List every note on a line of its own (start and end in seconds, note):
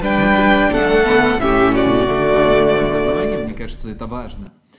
0.00 0.69 G3
0.00 1.04 D4
0.00 0.69 B4
0.00 0.73 G5
0.72 1.37 A3
0.72 1.41 A4
0.72 1.40 F#5
1.04 1.38 B3
1.37 2.06 A2
1.37 2.06 C#4
1.37 1.74 G4
1.37 1.74 E5
1.74 3.46 F#4
1.74 3.47 D5
2.06 3.47 D3
2.06 3.44 A3